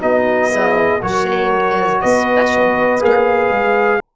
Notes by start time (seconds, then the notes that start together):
0.00 B3 D#4 F#4 D#5
0.50 E4 G#4
1.02 F#3 F#4 A#4 C#5
2.01 B3 B4 D#5
3.00 A#3 G#4 F5
3.50 G#3